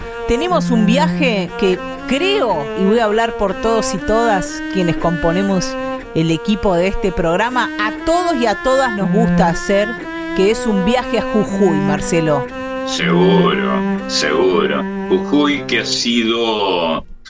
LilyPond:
\new Staff \with { instrumentName = "cello" } { \time 4/4 \tempo 4 = 120 ais4 f2 ais8 c'8 | cis'4 a4 ais4 c'4 | d'4 dis'4 d'4 c'4 | ais2. dis'4 |
e'4 f'4 f4 f'4 | e'4 b4 c'4 g4 | b4 c'4 f4 g4 | c'4 g2 c4 | }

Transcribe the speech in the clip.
tenemos un viaje que creo, y voy a hablar por todos y todas quienes componemos el equipo de este programa, a todos y a todas nos gusta hacer, que es un viaje a Jujuy, Marcelo. Seguro, seguro. Jujuy que ha sido